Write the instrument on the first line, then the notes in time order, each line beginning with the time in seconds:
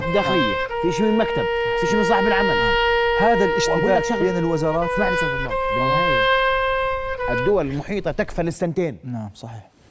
oboe
0.00 C5
0.69 A#4
4.81 B4
5.49 C5
7.18 B4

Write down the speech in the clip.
الداخلية. في شيء من المكتب. في شيء من صاحب العمل. نعم. هذا الاشتباك. بين الوزارات. اسمح لي صدام. بالنهاية الدول المحيطة تكفل السنتين نعم صحيح.